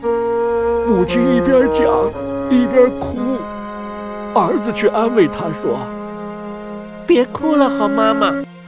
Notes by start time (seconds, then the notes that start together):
0.02 A#3
1.07 F3
1.58 D#3
2.11 C#3
3.15 G#3
7.38 C#4